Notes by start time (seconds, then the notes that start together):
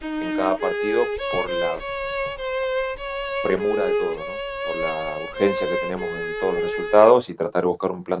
0.01 D#4
0.59 G#4
1.17 C#5
1.46 C5
1.79 C#5
2.37 C5
2.97 C#5
3.58 G#4
4.17 C#5
5.33 C5
5.98 G#4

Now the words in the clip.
en cada partido por la premura de todo, ¿no? por la urgencia que tenemos en todos los resultados y tratar de buscar un plan